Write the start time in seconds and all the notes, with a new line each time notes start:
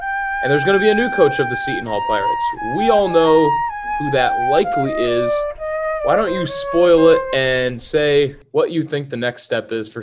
0.00 G5
1.85 A#5
2.56 G#5
2.77 G5
3.03 G#5
3.25 A#5
3.69 G#5
4.16 G5
4.63 F5
4.84 D#5
5.07 D5
5.57 D#5
6.00 D5
6.25 C5
6.46 C#5
6.96 C5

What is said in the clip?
And there's going to be a new coach of the Seton Hall Pirates. We all know who that likely is. Why don't you spoil it and say what you think the next step is for